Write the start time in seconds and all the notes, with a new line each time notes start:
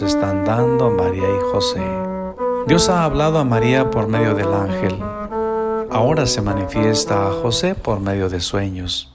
0.00 D4
0.56 A#3
1.17 B3
1.75 F#3
2.36 B3
2.65 A3
2.94 G#3
3.49 A3
4.11 D3
4.39 E3
4.66 F#3
4.99 G#3
5.29 A3
5.86 B2
6.47 C#3
6.72 D3
7.05 E3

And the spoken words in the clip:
están dando María y José. Dios ha hablado a María por medio del ángel. Ahora se manifiesta a José por medio de sueños